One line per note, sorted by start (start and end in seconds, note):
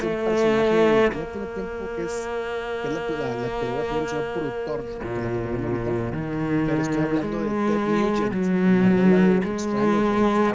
0.00 1.11 A3
1.12 5.01 A#3
5.03 6.12 A#2
6.12 7.21 D#3
7.21 8.31 G#3
8.31 9.42 F#3
9.43 10.54 G#3